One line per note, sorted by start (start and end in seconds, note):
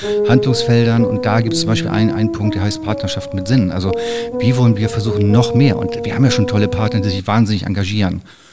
0.02 0.47 G#3
0.47 0.95 A#3
0.98 1.44 B3
1.44 1.91 E3
1.91 2.39 E4
2.42 2.86 D#4
2.86 3.82 C#4
3.85 4.31 A#3
4.31 4.79 B3
4.81 5.04 A#3
5.04 5.28 G#3
5.29 6.25 A#3
6.26 7.20 B3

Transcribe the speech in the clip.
Handlungsfeldern und da gibt es zum Beispiel einen, einen Punkt, der heißt Partnerschaft mit Sinn. Also wie wollen wir versuchen, noch mehr? Und wir haben ja schon tolle Partner, die sich wahnsinnig engagieren.